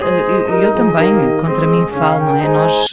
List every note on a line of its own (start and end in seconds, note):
0.00 0.48 G#3
0.00 0.45 G#4
0.00 0.49 C5
0.00 1.93 D#5
0.47 0.73 G3
0.47 0.95 D#4
0.47 0.73 A#4
0.73 0.96 F3
0.73 0.94 G#4
0.94 1.44 D#3
0.94 1.45 A#3
0.94 1.42 G4
1.45 1.93 G#3
1.45 1.90 C4
1.45 2.17 G#4
1.90 2.41 C#3
1.90 2.38 C#4
1.90 2.19 F5
2.17 2.41 A#4
2.17 2.43 G5
2.39 2.87 G#3
2.39 2.87 D#4
2.39 2.87 C5
2.39 2.87 G#5